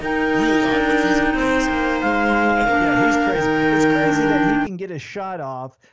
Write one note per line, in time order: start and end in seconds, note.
0.00 0.67 D#4
0.00 2.68 D#4
0.00 1.34 A#4
0.00 2.00 G5
0.70 1.34 D4
1.34 1.67 C4
1.34 2.65 C5
1.68 2.02 A#3
2.00 2.67 G#3
2.00 3.33 F5
2.65 3.34 A#3
2.65 3.34 D4
2.65 4.65 A#4
3.33 4.67 D#3
3.33 4.02 D#4
3.33 4.66 G5
4.02 4.67 D4